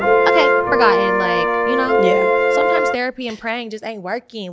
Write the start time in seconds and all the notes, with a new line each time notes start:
0.00 A3 F4 C5 F5
0.63 A#3 A#4 D5
1.86 A3 C5 F5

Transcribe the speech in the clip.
okay, forgotten like, you know? Yeah. Sometimes therapy and praying just ain't working.